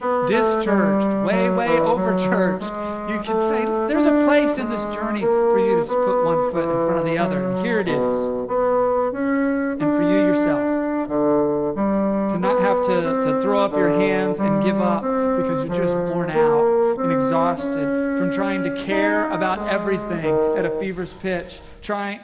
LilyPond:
\new Staff \with { instrumentName = "bassoon" } { \time 4/4 \tempo 4 = 92 b8 a8 g4 fis8 e8 fis4 | gis4 a4 d'4 gis4 | ais4 b4 e4 fis4 | b,4 b4 cis'4 d'4~ |
d'4 d4 g4 b4 | c'4 d4 g4 c'4 | f4 ais4 c'4 cis'4~ | cis'4 dis'4 gis4 dis4 | }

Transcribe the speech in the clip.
dischurched, way, way overchurched. You could say, there's a place in this journey for you to put one foot in front of the other, and here it is and for you yourself. To not have to, to throw up your hands and give up because you're just worn out and exhausted from trying to care about everything at a fever's pitch, trying,